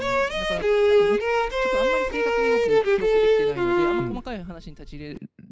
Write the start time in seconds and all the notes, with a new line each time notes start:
0.00 C#5
0.30 D#5
0.62 G#4
1.20 A#4
1.50 C5
2.12 A#4
2.68 A4
2.84 G4
3.00 A4
3.55 F4